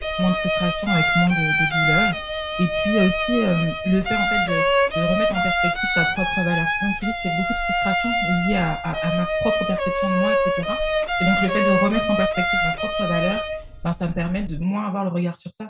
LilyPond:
\new Staff \with { instrumentName = "violin" } { \time 4/4 \tempo 4 = 141 dis''2 f''4 g''4 | f''4 dis''2.~ | dis''4. f''4 cis''4 dis''8~ | dis''8 f''4 fis''4 gis''4.~ |
gis''8 f''2.~ f''8~ | f''4 dis''2 cis''4~ | cis''4 dis''4 f''4 cis''4 | dis''4 f''4 dis''2 | }